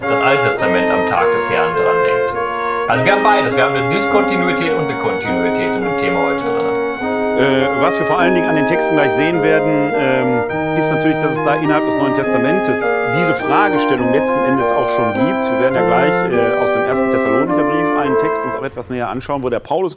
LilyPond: <<
  \new Staff \with { instrumentName = "trumpet" } { \time 4/4 \tempo 4 = 103 f''4 dis''4 cis''4 c''4 | cis''4 dis''4 f''2 | fis''2 f''4 fis''4~ | fis''4 f''8 dis''8 gis''4 g''4 |
f''2 g''4. gis''8 | ais''4 gis''4 f''4 g''4 | gis''4 g''2 f''4 | g''4 e''4 d''4 c''4 | }
  \new Staff \with { instrumentName = "horn" } { \time 4/4 gis'4 a'4 ais'4 c''4 | ais'4 gis'2. | ais'4 gis'2 ais'4 | gis'2. g'4 |
c''4 ais'2. | dis''2 d''8 c''8 ais'4 | c''4 d''4 c''2 | d''4 c''4 a'2 | }
  \new Staff \with { instrumentName = "trombone" } { \time 4/4 cis'4 dis'4 f'2~ | f'4 dis'4 cis'2~ | cis'4 dis'4 cis'2 | dis'4 cis'4 dis'2~ |
dis'4 d'4 dis'4. f'8 | g'4 gis'2 g'8 f'8 | dis'8 f'4. e'4 a'4 | g'2 f'4 e'4 | }
  \new Staff \with { instrumentName = "tuba" } { \time 4/4 cis'4 c'4 ais4 a4 | ais4 c'4 cis'4 c'4 | ais4 c'4 cis'4 ais4 | c'4 cis'4 c'4 ais4 |
gis4 ais4 dis2 | dis'8 d'8 c'4 ais4 dis'8 d'8 | c'4 ais4 c'4 f4 | b4 c'4 d'4 a4 | }
>>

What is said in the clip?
das Alte Testament am Tag des Herrn dran denkt. Also wir haben beides. Wir haben eine Diskontinuität und eine Kontinuität in dem Thema heute drin. Äh, was wir vor allen Dingen an den Texten gleich sehen werden, ähm, ist natürlich, dass es da innerhalb des Neuen Testamentes diese Fragestellung letzten Endes auch schon gibt. Wir werden ja gleich äh, aus dem ersten Thessalonicher Brief einen Text uns auch etwas näher anschauen, wo der Paulus